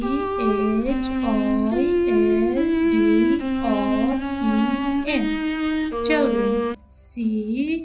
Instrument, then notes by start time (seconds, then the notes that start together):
viola
0.01 G4
0.86 C4
1.71 F4
2.56 E4
3.39 C4
4.20 C#4
5.07 D#4
5.91 A#3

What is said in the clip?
H I L D R E N children C